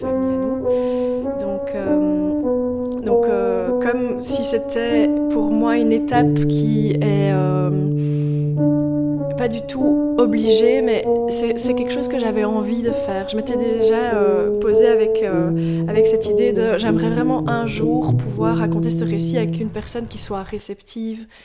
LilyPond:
\new Staff \with { instrumentName = "tuba" } { \time 4/4 \tempo 4 = 98 c'4 b4 cis'4 d'4 | b4 ais4 b4 cis'4 | d'2 d2~ | d2 d'4 cis'4 |
d'4 a4 ais4 b4~ | b4 cis'4 b8 a8 gis4 | a4 e4 a8 gis8 fis8 e8 | dis8 cis8 dis8 b,8 e2 | }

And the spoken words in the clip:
famille à nous. Donc, donc comme si c'était pour moi une étape qui est pas du tout obligée, mais c'est quelque chose que j'avais envie de faire. Je m'étais déjà euh, posée avec, euh, avec cette idée de j'aimerais vraiment un jour pouvoir raconter ce récit avec une personne qui soit réceptive,